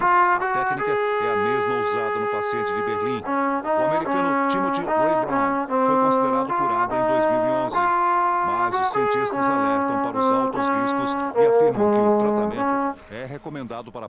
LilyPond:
\new Staff \with { instrumentName = "trombone" } { \time 4/4 \tempo 4 = 148 f'4 fis'4 gis'2~ | gis'1 | cis'4 dis'4 cis'2 | dis'4 cis'4 c'2 |
f'4 dis'2 f'4~ | f'4. fis'8 gis'4 cis'4~ | cis'4 c'4 cis'2 | ais4 gis2 cis'4 | }